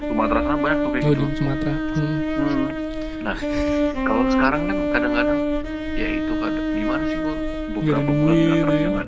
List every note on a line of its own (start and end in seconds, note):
0.00 1.12 D4
1.12 3.38 D#4
3.41 3.94 D4
3.94 4.51 C4
4.51 5.63 D4
5.63 7.90 D#4
7.91 9.05 D4